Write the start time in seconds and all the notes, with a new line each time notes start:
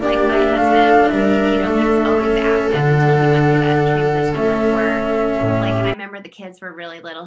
0.00 A#3 D4 G4 D5
0.30 E5
0.55 A3 A4 F5
1.08 G3 A#4 E5
1.64 A3 A4
2.17 C#4
2.71 D3 D4 F#5
4.33 A3 C#4 E5
5.41 A2
5.69 G4